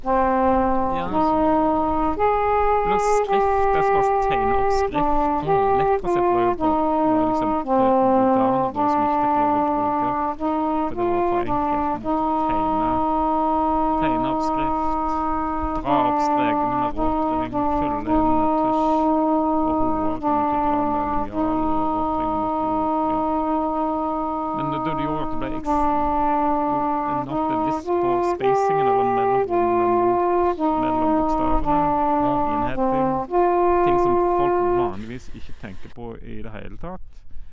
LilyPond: \new Staff \with { instrumentName = "saxophone" } { \time 4/4 \tempo 4 = 55 c'4 dis'4 gis'4 g'4~ | g'8 d'8 g'8 f'8 dis'4 c'4 | d'4. dis'8 f'8 d'8 dis'4~ | dis'2~ dis'8 d'4 dis'8 |
d'8 dis'2 d'4 dis'8~ | dis'2.~ dis'8 d'8~ | d'4 dis'8 f'8 g'4 f'4 | dis'4 d'4 c'8 f'4. | }